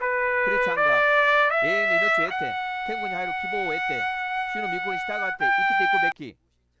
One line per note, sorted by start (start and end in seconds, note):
0.00 0.76 B4
0.76 1.50 D5
1.50 2.27 E5
2.30 5.37 F#5
5.40 6.12 G5